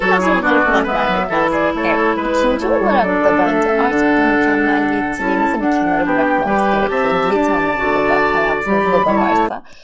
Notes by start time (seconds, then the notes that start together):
0.00 F#3 F#4 A4 C#5
0.20 E4 G#4
0.41 B3 D4 F#4 D5
0.64 A3 C#4
0.83 G#3 B3 B4 E5
1.07 F#3
1.28 E3 E4 A4
1.50 G#4 D5
1.74 A3 A4 C#5
2.16 G#3 B4
2.59 A3 A4 C#5
2.80 G3
3.01 F#3 D4 D5
3.20 D3
3.45 A3 E5
3.68 C#4
3.88 D3 D4 F#5
5.17 C#4 E4 A5
5.58 D4 F#5
6.04 B3 G4 G5
6.44 G3 G4 B4
6.88 C4 E5 A5
7.33 D4 D5
7.76 D3 F#4
8.65 G3 G4 B5
8.83 F#3
9.06 G3 E4 C#5
9.16 A5
9.29 A3